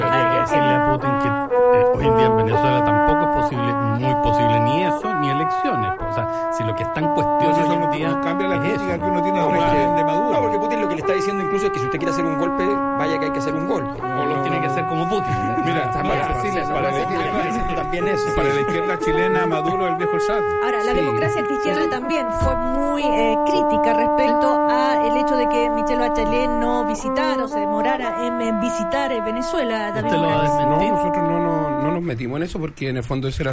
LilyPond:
\new Staff \with { instrumentName = "trombone" } { \time 4/4 \tempo 4 = 60 e'8 d'8 cis'8 b8 a8 d'4 cis'8 | d'4 fis'4 e'4 d'4 | cis'4 d'2 g'4 | cis'2 fis'2~ |
fis'2 gis'4 a'8 fis'8 | gis'2 e'4 d'4~ | d'2. c'8 d'8 | e'2 d'2 | }